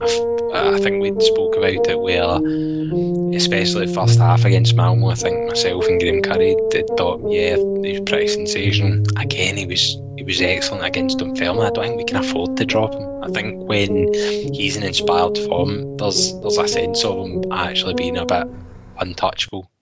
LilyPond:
\new Staff \with { instrumentName = "tuba" } { \time 4/4 \tempo 4 = 104 ais4 g4 a4 ais4 | dis4 f2 ais,4~ | ais,4 ais4 a8 g8 a4 | ais8 gis8 g4 gis4 gis,4 |
cis2 cis'4 c'4 | ais4 c'4 cis'4 fis4 | gis4 cis4 gis4 cis4 | fis8 gis8 ais4 fis4 b4 | }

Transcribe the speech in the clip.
I think we spoke about it where, especially first half against Malmo, I think myself and Graham Curry did thought, yeah, he was pretty sensational. Again, he was he was excellent against Dunfermline. I don't think we can afford to drop him. I think when he's in inspired form, there's there's a sense of him actually being a bit untouchable